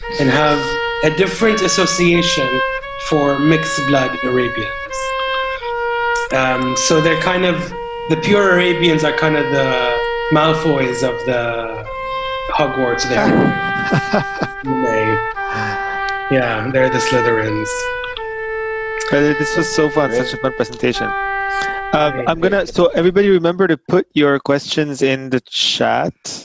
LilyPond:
\new Staff \with { instrumentName = "oboe" } { \time 4/4 \tempo 4 = 86 ais'2 cis''4 c''4 | cis''2. c''4 | ais'4 c''2 ais'4~ | ais'1~ |
ais'4 c''4 g'2~ | g'4 a'4 g'2 | a'4 b'4 a'2~ | a'2 g'2 | }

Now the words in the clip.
and have a different association for mixed blood Arabians. Um, so they're kind of, the pure Arabians are kind of the Malfoys of the Hogwarts there. they, yeah, they're the Slytherins. But this was so fun, such a fun presentation. Um, I'm gonna. So everybody, remember to put your questions in the chat,